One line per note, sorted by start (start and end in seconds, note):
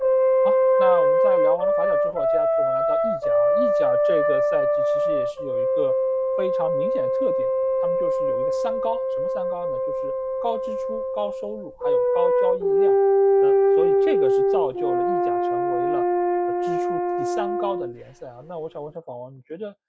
0.00 1.59 C5
1.59 2.12 D5
2.15 3.22 E5
3.22 5.36 D5
5.36 11.79 C5
11.81 12.60 B4
12.60 14.73 G4
14.73 17.95 F4